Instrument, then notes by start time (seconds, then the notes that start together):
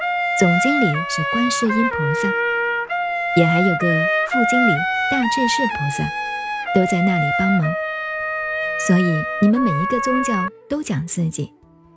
trumpet
0.00 F5
0.94 C#5
1.68 C5
1.90 A#4
2.88 F5
3.80 D#5
4.30 F5
4.76 F#5
5.23 A#5
5.70 G#5
6.65 F5
7.62 D#5
9.54 C#5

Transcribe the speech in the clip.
总经理是观世音菩萨，也还有个副经理大智士菩萨，都在那里帮忙。所以你们每一个宗教都讲自己，